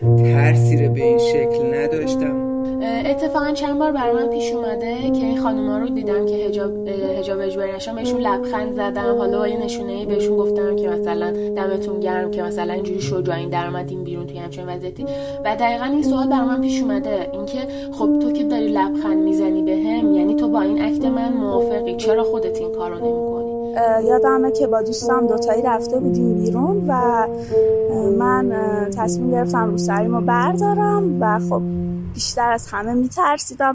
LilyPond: \new Staff \with { instrumentName = "tuba" } { \time 4/4 \tempo 4 = 60 ais,4 ais4 c'4 cis'4 | ais4 c'4 gis4 cis'4 | b4 ais4 gis2~ | gis4 cis2 cis'4 |
c'4 cis'4 d'4 dis'4 | d'4 c'8 ais8 a4 ais4 | a4 ais4 f4 ais8 a8 | g4 f2. | }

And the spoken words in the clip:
ترسی رو به این شکل نداشتم. اتفاقا چند بار برای من پیش اومده که این خانوما رو دیدم که هجاب هجاب اجباری نشن بهشون لبخند زدم. حالا با یه نشونه ای بهشون گفتم که مثلا دمتون گرم که مثلا اینجوری شجاعین در اومدین بیرون توی همچین وضعیتی. و دقیقا این سوال برای من پیش اومده. اینکه خب تو که داری لبخند می‌زنی به هم یعنی تو با این عکت من موافقی. چرا خودت این کارو نمی‌کنی؟ یادمه که با دوستم دوتایی رفته بودیم بیرون و من تصمیم گرفتم روسریمو بردارم و خب بیشتر از همه میترسیدم